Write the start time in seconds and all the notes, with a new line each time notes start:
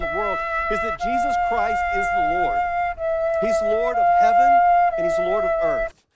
0.00 E5
0.99 F5
2.96 E5
3.93 F5
4.90 E5